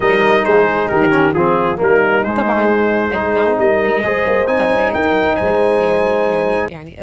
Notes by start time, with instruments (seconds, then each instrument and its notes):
0.00 tuba G3, trombone D#4, horn A#4, trumpet D#5
0.44 tuba G#3, horn G#4, trumpet C5
0.88 tuba D#3, horn G4, trumpet A#4
1.10 trombone C#4
1.33 tuba F3, trombone C4, horn F4, trumpet G#4
1.76 tuba G3, trombone A#3, horn D#4
1.83 trumpet A#4
2.24 tuba G#3, trombone G#3, trumpet C5
3.13 trombone D#4, horn G#4
3.57 tuba G3, horn A#4, trumpet D#5
4.03 tuba G#3, trombone G#4, horn C5
4.27 tuba A#3
4.47 tuba C4, trombone D#4, trumpet G#5
4.69 tuba C#4
4.93 tuba D#4, horn A#4, trumpet G5
5.35 tuba G#3, horn C5, trumpet G#5